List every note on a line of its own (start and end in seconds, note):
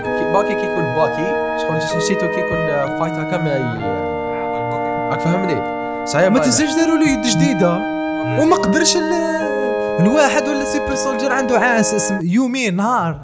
0.00 0.97 B3
0.00 3.76 D#4
0.00 0.92 G#4
0.00 1.90 G#5
0.92 1.89 A#3
0.92 1.86 A#4
1.89 2.83 G#3
1.89 2.82 B4
1.89 2.84 D#5
2.82 3.76 D#3
2.82 9.39 A#4
2.82 3.77 F#5
3.79 6.59 A#3
3.79 6.61 D4
3.79 6.59 F5
6.59 8.46 D#4
6.59 12.21 D#4
6.59 8.46 G5
8.47 9.39 G3
8.47 9.39 A#5
9.39 12.20 G#3
9.39 12.20 C5
9.39 12.21 G#5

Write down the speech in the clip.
باكي كي يكون باكي. شغل سيتو كي يكون فايت هكا ما عاقل راك فهمني؟ ما. تنساش داروا له يد جديدة. وما قدرش ال- الواحد ولا سوبر سولجر عنده عاس اسم يومين نهار.